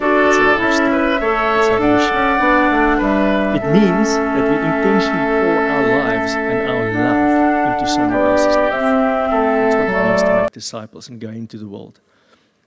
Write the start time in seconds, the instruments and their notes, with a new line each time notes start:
0.00 bassoon D4, clarinet F#4, oboe A4, flute D5
0.56 bassoon C#4, clarinet E4, flute E5
0.91 oboe B4
1.20 bassoon A3, clarinet A4, oboe C#5
1.78 bassoon D4, oboe D5, flute F#5
2.13 bassoon C#4
2.38 bassoon B3, clarinet D4
2.70 bassoon A3
2.97 bassoon G3, oboe B4, flute E5
3.60 bassoon A3, clarinet C#4, oboe A4
6.91 clarinet D4, bassoon D4, flute F#5
8.08 bassoon B3, oboe G4, flute D5
8.70 bassoon C4, clarinet C4, flute E5
9.30 bassoon A3, oboe A4
9.86 bassoon F#3, clarinet A3
9.94 flute D5